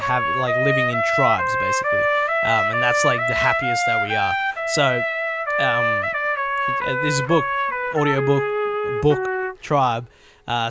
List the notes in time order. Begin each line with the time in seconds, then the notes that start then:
0.00 C#5
0.46 D#5
0.92 E5
1.38 C5
1.83 D5
2.28 E5
2.73 D5
3.18 E5
3.61 F5
4.08 G5
4.55 E5
5.46 D5
6.02 E5
6.13 D5
6.36 C#5
6.81 B4
7.28 C#5
7.71 B4
7.96 A4
8.16 G#4
9.10 F#4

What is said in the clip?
have like living in tribes, basically, um, and that's like the happiest that we are. So, um, this book, audio book, book tribe, uh,